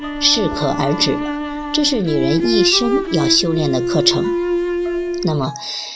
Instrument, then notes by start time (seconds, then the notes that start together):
viola
0.00 D4
2.06 E4
2.39 F4
2.71 G4
3.06 E4
3.38 F4